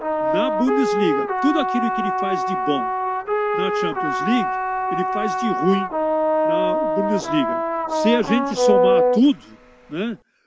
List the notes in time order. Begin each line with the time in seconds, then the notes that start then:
0.00 D#4
0.66 G#4
1.28 F#4
3.26 G#4
3.95 F#4
5.90 D#4
7.23 E4
7.88 D#4
8.25 C#4
8.54 B3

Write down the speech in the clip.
na Bundesliga. Tudo aquilo que ele faz de bom na Champions League, ele faz de ruim na Bundesliga. Se a gente somar tudo, né,